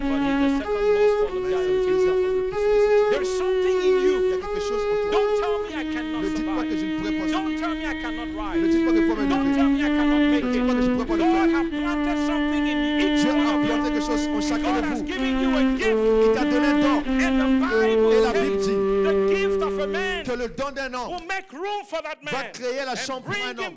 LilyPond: \new Staff \with { instrumentName = "viola" } { \time 4/4 \tempo 4 = 95 cis'4 gis'4 fis'2 | gis'4 fis'2 gis'4~ | gis'4 dis'2.~ | dis'4. e'4 cis'4 d'8~ |
d'8 b4 e'4 d'4.~ | d'1 | c'4 a4 d'4 c'4 | a4 g2. | }